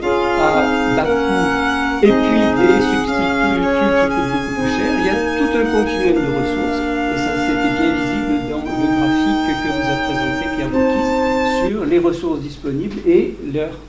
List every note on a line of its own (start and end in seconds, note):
0.00 0.52 C#4
0.00 0.51 F4
0.00 1.01 G#4
0.00 1.03 F5
0.52 1.03 C4
0.52 1.04 D#4
1.01 2.06 A#3
1.01 2.05 C#4
1.01 2.03 A#4
1.01 2.04 F#5
2.04 3.07 C4
2.04 3.06 D#4
2.04 5.08 G#4
2.04 2.55 D#5
2.56 2.81 F5
2.81 3.06 F#5
3.06 4.58 C#4
3.06 4.56 C#4
3.06 3.58 F5
3.62 4.10 C#5
4.10 5.62 G#5
4.56 5.07 C4
4.56 6.11 D#4
5.08 8.67 A#3
5.08 10.68 A#4
5.65 5.86 F#5
5.86 6.11 G#5
6.11 8.65 D4
6.11 8.64 F5
8.64 11.69 D#4
8.64 9.67 D#4
8.64 10.68 G5
9.67 10.68 C#4
10.71 11.69 C4
10.71 11.69 C5
10.71 11.69 A5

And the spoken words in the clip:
à bas coût et puis des substituts qui coûtent beaucoup plus cher. Il y a tout un continuum de ressources, et ça c'était bien visible dans le graphique que vous a présenté Pierre Bocquis sur les ressources disponibles et leur